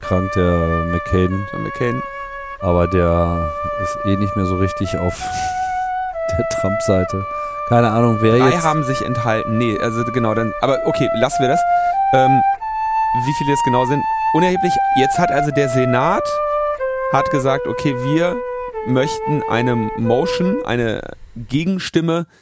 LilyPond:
\new Staff \with { instrumentName = "flute" } { \time 4/4 \tempo 4 = 93 d''2 cis''2 | d''2.~ d''8 e''8 | fis''4. e''4. d''4~ | d''1~ |
d''8 e''4 f''4 g''4 a''8~ | a''8 ais''4 a''4 g''4 f''8 | e''4 d''4 c''4 b'4~ | b'4 a'2 b'4 | }